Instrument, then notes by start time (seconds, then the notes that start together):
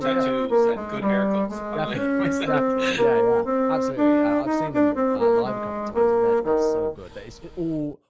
bassoon
0.00 C4
0.49 A#3
0.75 G#3
1.01 G3
1.49 G#3
1.94 C#4
2.45 C4
2.97 A#3
3.44 C4
3.96 D4
4.45 D#4
4.73 D4
4.95 C4
5.18 A#3
5.43 G#3
5.94 A#3
6.44 D#3